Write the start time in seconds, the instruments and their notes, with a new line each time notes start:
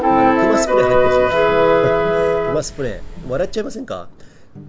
0.00 bassoon C4, clarinet E4, oboe A4, flute G5
0.35 flute E5
0.66 bassoon B3, clarinet F#4, oboe B4, flute D#5
1.30 bassoon E3, clarinet G#4, flute E5